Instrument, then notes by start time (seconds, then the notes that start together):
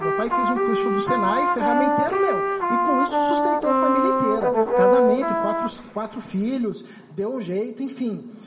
trombone
0.00 G4
0.30 F4
0.55 G4
1.06 F4
1.58 D4
2.11 G4
2.60 F4
3.10 D4
3.63 C4
4.42 B3
4.52 A3
4.70 B3
5.20 E4